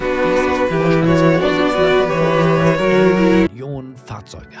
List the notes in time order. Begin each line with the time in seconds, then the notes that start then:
0.00 B3 D4 F#4 B4
0.69 E3 E4 G4
1.05 F#4 C#5
1.41 B3 D4 D5
1.73 F#4 B4
2.06 G4 C#5
2.12 E3
2.77 F#3 F#4 A#4
3.17 E4